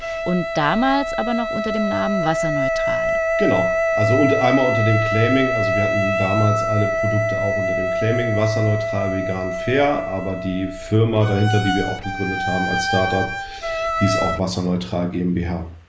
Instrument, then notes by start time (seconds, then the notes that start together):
violin
0.00 E5
11.20 F#5
12.02 G5
13.61 E5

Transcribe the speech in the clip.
Und damals aber noch unter dem Namen Wasserneutral. Genau, also unter, einmal unter dem Claiming, also wir hatten damals alle Produkte auch unter dem Claiming wasserneutral, vegan, fair, aber die Firma dahinter, die wir auch gegründet haben als Startup, hieß auch Wasserneutral GmbH.